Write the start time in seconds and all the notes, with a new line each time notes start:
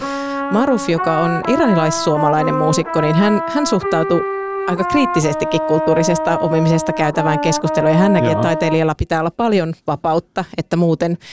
0.00 C#4
0.97 F#4
1.43 E4
2.14 D4
2.36 C4
2.85 E4
3.80 G4
4.77 F4
5.23 D#4
7.15 D4
7.63 D#4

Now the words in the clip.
Maruf, joka on iranilais-suomalainen muusikko, niin hän, hän suhtautui aika kriittisestikin kulttuurisesta omimisesta käytävään keskusteluun. Ja hän näkee, että taiteilijalla pitää olla paljon vapautta, että muuten